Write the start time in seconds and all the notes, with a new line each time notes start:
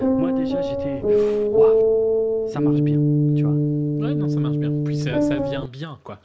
0.00 C4
0.50 C#4
1.02 G#3
1.52 A3
2.54 D3
5.12 D4
5.36 C#4